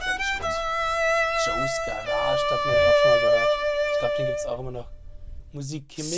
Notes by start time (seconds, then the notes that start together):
0.00 F#5
0.19 G5
0.42 E5
2.05 D5